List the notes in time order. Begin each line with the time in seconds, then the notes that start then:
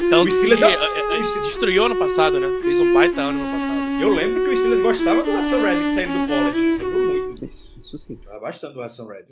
0.00 F4
0.26 F#4
0.49 G#4
1.56 F#4
2.62 F4
3.13 C#4
4.18 F#4
4.99 E4
5.24 D4
6.05 C#4
6.28 D4
6.53 E4
6.80 F#4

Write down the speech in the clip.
Tanto O Steelers que, é- é, é, o destruiu ano passado, né? Fez um baita ano no passado. E eu lembro que o Steelers gostava do Hassan Reddick saindo do college. Lembro muito disso. Isso sim. Gostava bastante do Hassan Reddick.